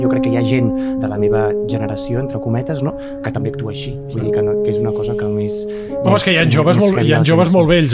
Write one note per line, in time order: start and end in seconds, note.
0.00 1.12 C4
1.15 1.68 G#3
1.68 3.35 C#4
3.35 4.19 C#3
4.21 5.88 G#3
5.88 6.44 C#4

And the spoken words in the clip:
Jo crec que hi ha gent de la meva generació, entre cometes, no? que també actua així. Vull dir que, no, que és una cosa que més... No, és que hi ha més- joves, més molt, hi ha joves més- molt vells,